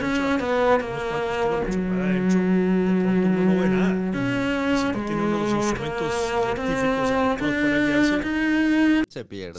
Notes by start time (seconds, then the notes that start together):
0.00 C#4
0.39 B3
0.80 A#3
1.67 F#3
4.13 C#4
4.94 G#3
5.76 A#3
6.56 C4
7.39 D4
8.22 D#4